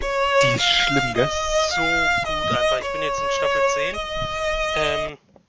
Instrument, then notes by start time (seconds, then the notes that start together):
violin
0.01 C#5
0.58 F5
1.14 D#5
1.70 F5
2.24 D#5
2.81 C#5
3.93 D#5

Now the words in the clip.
Die ist schlimm, die gell? Ist so gut einfach. Ich bin jetzt in Staffel 10. Ähm,